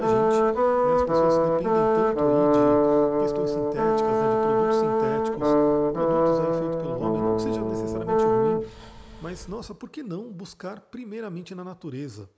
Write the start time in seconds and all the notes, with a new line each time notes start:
0.00 A3
0.54 B3
1.06 E3
1.63 A3
2.14 D3
3.76 A3
5.39 D3
5.93 E3
6.99 A2
8.06 A3